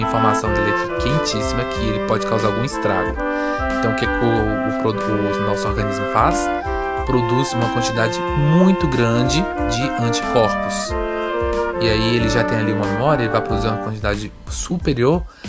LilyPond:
<<
  \new Staff \with { instrumentName = "flute" } { \time 4/4 \tempo 4 = 138 a'4 c''4 d''4 e''4 | d''2~ d''16 c''4 d''8.~ | d''16 e''4 g''4 e''4 d''8.~ | d''4~ d''16 e''4 f''4 g''8.~ |
g''16 a''4 g''4 a''4.~ a''16~ | a''4 f''2. | dis''2 d''4 c''4 | d''4 ais'4 a'8 g'4. | }
  \new Staff \with { instrumentName = "oboe" } { \time 4/4 e'4 a'4 b'4 c''4~ | c''4 b'4~ b'16 a'4 g'8.~ | g'2.~ g'16 b'8.~ | b'4~ b'16 c''4 b'4 c''8.~ |
c''1~ | c''4. ais'8 b'8 c''8 d''4~ | d''4 c''4. ais'8 a'4~ | a'4. g'8 fis'4 d'4 | }
  \new Staff \with { instrumentName = "clarinet" } { \time 4/4 c'4 f'2 g'4~ | g'2~ g'16 e'4 d'8.~ | d'16 c'4 d'4 c'4 g'8.~ | g'2~ g'16 f'4 g'8.~ |
g'16 f'4 e'4 f'4.~ f'16~ | f'2~ f'8 dis'8 d'8 c'8 | ais4 f'2~ f'8 e'8 | d'2 c'8 ais4. | }
  \new Staff \with { instrumentName = "bassoon" } { \time 4/4 a4 f4 e8 d8 c4 | g2~ g16 a4 b8.~ | b16 c'4 b4 c'4 g8.~ | g4~ g16 c'4 d'4 e'8.~ |
e'16 f'4 c'4 f4.~ f16~ | f8 f'8 d'8 dis'8 d'8 c'8 ais8 a8 | g4 a4 ais4 f4 | fis4 g4 d4 g,4 | }
>>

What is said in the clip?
informação dele aqui quentíssima que ele pode causar algum estrago. Então, o que, o, o, o nosso organismo faz? Produz uma quantidade muito grande de anticorpos. E aí ele já tem ali uma memória, ele vai produzir uma quantidade superior